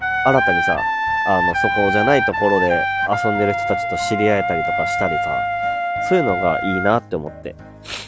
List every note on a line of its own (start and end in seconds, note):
0.00 0.37 F#5
0.37 0.76 G5
0.77 1.53 A5
1.53 2.31 G5
2.32 2.69 A5
2.69 3.08 G5
3.12 6.98 F5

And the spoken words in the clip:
新たにさ、あの、そこじゃないところで遊んでる人たちと知り合えたりとかしたりさ、そういうのがいいなって思って。